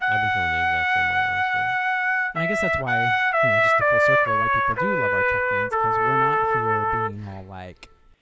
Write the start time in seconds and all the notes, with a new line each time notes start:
0.00 F#5
2.34 E5
2.86 F#5
3.32 E5
3.80 D5
4.26 C#5
4.76 B4
5.71 A4